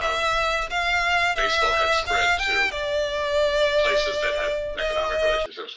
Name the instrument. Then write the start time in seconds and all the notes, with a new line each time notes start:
violin
0.01 E5
0.70 F5
1.35 E5
2.06 F5
2.38 G5
2.71 D5
4.78 D#5